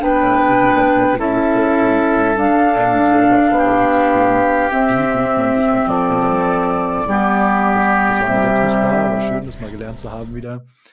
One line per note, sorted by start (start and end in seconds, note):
0.00 1.17 B3
0.00 1.17 D4
0.00 1.18 B4
0.00 1.18 G5
1.17 2.35 C#4
1.17 2.35 E4
1.17 3.54 A4
1.17 2.37 E5
2.36 3.51 D4
2.36 4.70 D4
2.36 4.71 F5
3.51 4.68 B3
3.57 5.90 G4
4.70 7.05 C4
4.70 5.86 C4
4.70 5.87 E5
5.86 7.04 F3
5.86 7.07 A4
5.86 8.23 D5
7.07 8.24 G3
7.07 8.25 B3
7.07 9.43 G4
8.24 9.42 C3
8.24 9.43 G3
8.24 9.43 E5